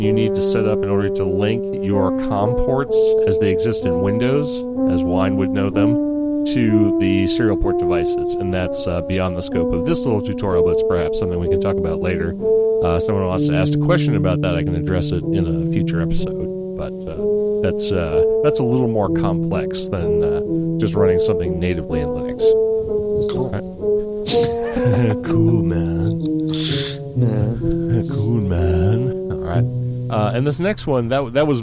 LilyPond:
\new Staff \with { instrumentName = "tuba" } { \time 4/4 \tempo 4 = 63 g2 c'8 b8 a4 | b4 c'4 d'4 e'4 | f'4 cis'4 b4 a4 | g4 a4 d2 |
e4 fis4 gis4 a4 | e8 fis8 gis8 e8 a8 fis8 b8 a8 | gis8 fis8 gis8 ais8 b8 e4 dis8 | cis8 b,8 e8 cis8 fis4 b,4 | }